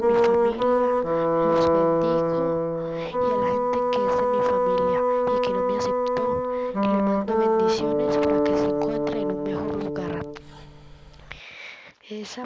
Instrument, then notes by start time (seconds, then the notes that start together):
bassoon
0.00 A#3
0.57 B3
1.03 E3
3.11 B3
6.73 G3
7.26 A3
7.77 D3